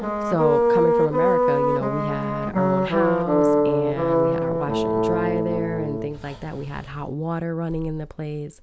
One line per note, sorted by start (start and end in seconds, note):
0.00 0.36 G#3
0.36 1.08 A#3
1.11 1.80 B3
1.80 2.51 G#3
2.54 2.89 F#3
2.89 3.24 E3
3.25 3.94 D3
3.94 4.66 E3
4.66 6.08 A2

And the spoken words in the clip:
So, coming from America, you know, we had our own house and we had our washer and dryer there and things like that. We had hot water running in the place.